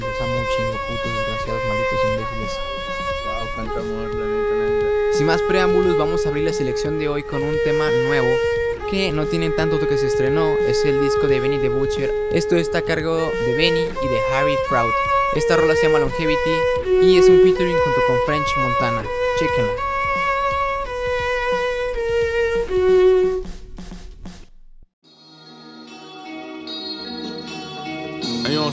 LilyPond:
\new Staff \with { instrumentName = "viola" } { \time 4/4 \tempo 4 = 82 c''4 cis''4 c''4 cis''4~ | cis''4 gis'2.~ | gis'2 ais'2 | gis'1~ |
gis'2 ais'4 c''4 | cis''4 ais'4 b'4 fis'4 | b'4 cis''4 b'4 cis''4~ | cis''8 b'4. ais'4 fis'4 | }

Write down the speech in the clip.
los amo un chingo, putos, desgraciados, malditos imbéciles. Wow, cuánto amor, la neta, la neta. Sin más preámbulos, vamos a abrir la selección de hoy con un tema nuevo que no tienen tanto que se estrenó, es el disco de Benny the Butcher. Esto está a cargo de Benny y de Harry Fraud. Esta rola se llama Longevity y es un featuring junto con French Montana. Chequenla. On